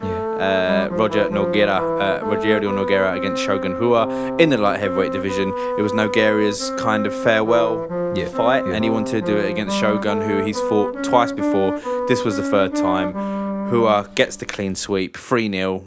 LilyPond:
\new Staff \with { instrumentName = "bassoon" } { \time 4/4 \tempo 4 = 137 a4. g8 f8 e8 f4 | e4 a4 b4 c'4~ | c'4 c2 c'4 | b2. c'4~ |
c'4 e4 f4 c'4 | c4 f4 g4 a4 | b4 cis'4 d'4 b4 | cis'4 d'4 g2 | }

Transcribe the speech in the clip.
Yeah. Uh, Roger Nogueira, uh, Rogerio Nogueira against Shogun Rua in the light heavyweight division. It was Nogueira's kind of farewell Yeah, fight, yeah. and he wanted to do it against Shogun, who he's fought twice before. This was the third time. Rua gets the clean sweep, 3 0.